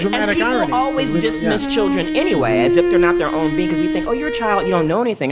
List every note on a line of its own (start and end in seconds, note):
0.00 1.59 D#4
1.59 2.00 C#4
2.01 2.42 D#4
2.45 3.24 F4
3.24 4.06 D#4
4.06 4.88 A#4